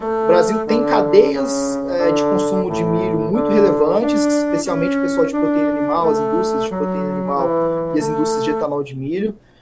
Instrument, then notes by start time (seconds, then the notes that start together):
bassoon
0.00 A3
0.66 D3
1.32 C#3
1.97 D3
2.67 A2
3.32 D3
4.00 D4
4.65 C#4
5.32 D4
6.02 A3
6.70 F#3
7.35 E3
7.98 A3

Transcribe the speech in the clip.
o Brasil tem cadeias é, de consumo de milho muito relevantes, especialmente o pessoal de proteína animal, as indústrias de proteína animal e as indústrias de etanol de milho,